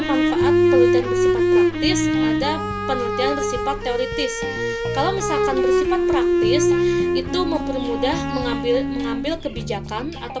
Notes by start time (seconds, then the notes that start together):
0.00 D#4
0.33 F4
1.04 F#4
1.37 F4
1.73 D#4
2.42 G#4
3.81 A#4
5.19 G#4
5.51 F#4
5.84 F4
7.26 C#4